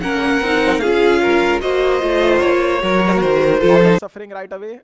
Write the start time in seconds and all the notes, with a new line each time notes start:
0.00 A#3 C#4 A#4 F#5
0.41 C4 D#4
0.79 C#4 F4 G#4 F5
1.21 A#4
1.60 A#3 F#4 C5 D#5
2.00 A3 F4
2.39 A#3 C#5
2.80 F#3 F#4 A#4
3.21 D#3 C5
3.59 F3 F4 A4
3.83 D#4